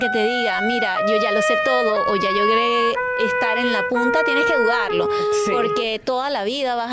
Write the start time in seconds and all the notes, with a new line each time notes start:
0.00 F#5
0.95 D#5
1.94 C#5
2.95 B4
3.94 A#4
4.88 G#4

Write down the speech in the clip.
que te diga, mira, yo ya lo sé todo o ya logré estar en la punta, tienes que dudarlo, sí. porque toda la vida vas